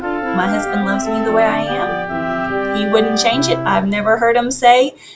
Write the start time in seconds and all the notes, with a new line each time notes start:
0.00 D4 F4 A4 F5
0.21 C4 E4
0.40 B3 D4 G4
0.61 G3 B3
0.80 C4
0.87 E5
1.04 A3 A4
1.27 F3 D5
1.47 D3
1.65 G3 B3 G4
1.86 F3
2.07 E3 C4 E5
2.26 F3
2.48 G3 D5
2.89 B3
3.29 C3 E4 E5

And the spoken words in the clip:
My husband loves me the way I am. He wouldn't change it. I've never heard him say,